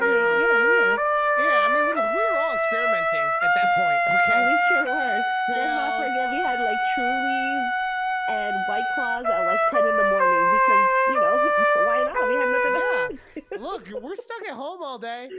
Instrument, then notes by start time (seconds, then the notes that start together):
trumpet
0.00 A#4
0.97 D5
1.95 E5
3.40 F5
4.86 F#5
9.23 E5
9.73 D5
10.19 C5
11.14 D5
12.15 B4